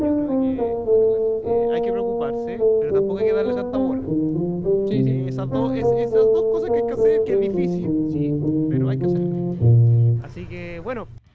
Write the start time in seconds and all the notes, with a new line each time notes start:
0.00 D4
0.28 C4
0.57 A#3
0.84 A3
1.45 A#3
2.58 A3
2.89 G3
3.18 A3
3.45 B3
3.72 C4
4.06 D#3
4.34 F3
4.64 G3
4.92 C3
5.50 C4
5.80 A#3
6.10 A3
6.67 A#3
6.97 A3
7.28 G3
7.53 F3
7.84 D#3
8.12 D3
8.43 D#3
8.71 C3
9.00 F3
9.60 A#2